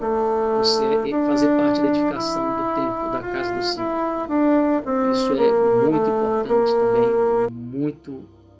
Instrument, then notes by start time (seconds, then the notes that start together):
bassoon
0.00 A3
1.10 D4
2.14 E4
3.21 F4
3.75 E4
4.28 D4
4.85 C4
5.37 A#3
5.90 A3
6.48 A#3